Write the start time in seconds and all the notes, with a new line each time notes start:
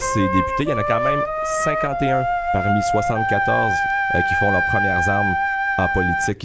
0.00 C5
0.65 D5
1.25 D#5
1.89 F5
3.14 G5